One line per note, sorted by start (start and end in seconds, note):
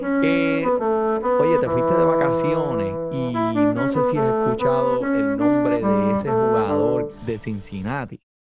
0.00 0.62 C#4
0.62 0.79 B3
0.79 1.20 A3
1.21 1.63 B3
1.64 3.31 E3
3.33 3.54 E4
3.54 3.74 D4
3.75 3.93 C#4
3.93 4.14 B3
4.14 4.56 A3
4.58 4.99 B3
4.99 5.38 C#4
5.38 5.80 D4
5.81 6.23 G3
6.25 6.66 A3
6.66 7.07 D3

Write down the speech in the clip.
eh, oye, te fuiste de vacaciones y no sé si has escuchado el nombre de ese jugador de Cincinnati.